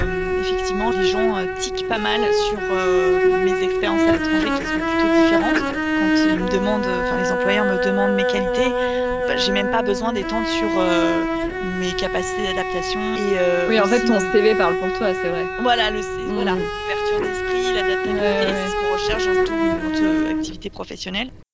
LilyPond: \new Staff \with { instrumentName = "cello" } { \time 4/4 \tempo 4 = 94 fis'2. gis'4 | fis'2 e'8 dis'8 cis'16 dis'16 e'8~ | e'8 dis'16 cis'16 dis'4 b2~ | b1 |
e'2 fis'2~ | fis'1~ | fis'2 gis'4 fis'4~ | fis'8 gis'16 a'16 gis'4 fis'8 e'8 dis'4 | }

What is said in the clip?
effectivement les gens, tiquent pas mal sur, mes expériences à l'étranger qui sont plutôt différentes. Quand ils me demandent, enfin les employeurs me demandent mes qualités, bah, j'ai même pas besoin d'étendre sur, mes capacités d'adaptation et Oui, en fait, ton mon CV parle pour toi, c'est vrai. voilà, le voilà, Mmh. l'ouverture d'esprit, Ouais, ouais, l'adaptabilité, c'est ce qu'on recherche dans toute activité professionnelle.